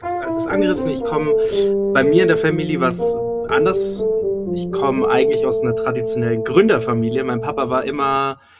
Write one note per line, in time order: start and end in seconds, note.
0.02 0.24 F4
0.24 0.49 E4
0.50 0.75 D4
0.76 1.00 C4
1.00 1.24 A#3
1.24 1.49 A3
1.51 2.00 G3
2.01 2.48 A3
2.48 2.98 F3
2.99 3.48 A#3
3.48 3.71 A3
3.71 3.96 G3
3.97 4.22 A3
4.22 4.46 G3
4.46 4.70 F3
4.71 4.95 G3
4.95 8.17 A3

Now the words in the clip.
äh, das angerissen, ich komme bei mir in der Familie was anders. Ich komme eigentlich aus einer traditionellen Gründerfamilie. Mein Papa war immer